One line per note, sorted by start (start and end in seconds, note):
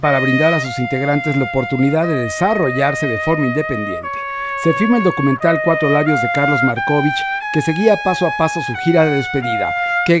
0.02 0.64 D#5
0.64 1.99 F5
2.02 4.03 D#5
4.03 5.37 C#5
5.40 6.06 D#5
6.06 6.73 F5
6.75 7.41 G5
7.41 8.74 G#5
8.74 9.41 F#5
9.41 10.09 F5